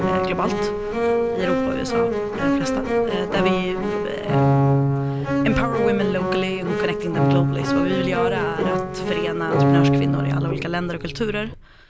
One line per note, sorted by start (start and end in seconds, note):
0.00 0.47 F#3
0.47 0.92 G#3
0.92 1.40 A#3
1.41 1.88 C4
1.88 2.10 A#3
2.10 2.34 G#3
2.37 2.60 C#4
2.60 2.84 C4
2.86 3.08 A#3
3.08 3.32 G#3
3.35 3.81 F#3
3.81 4.29 G#3
4.29 5.24 C#3
5.24 5.47 C#4
5.47 5.71 C4
5.75 5.98 A#3
5.98 6.18 G#3
6.18 6.66 F#3
6.68 7.15 G#3
7.15 7.63 C#3
7.64 7.88 C#4
7.88 8.12 C4
8.12 8.35 A#3
8.35 8.59 G#3
8.61 9.04 F#3
9.04 9.52 G#3
9.53 10.49 C#3